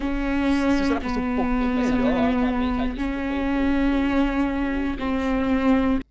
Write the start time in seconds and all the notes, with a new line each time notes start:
0.00 C#4
1.01 B3
2.97 C#4
4.98 C4